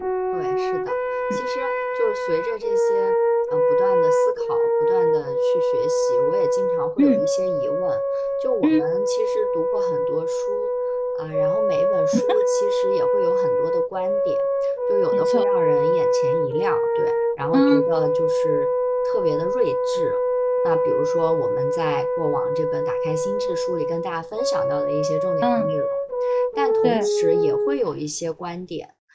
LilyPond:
\new Staff \with { instrumentName = "horn" } { \time 4/4 \tempo 4 = 69 fis'4 b'2 ais'4 | b'4 ais'4 b'2 | cis''2 b'2~ | b'4 cis''4 b'2 |
cis''4 b'2 ais'4 | b'1~ | b'1 | cis''2 b'8 a'8 gis'4 | }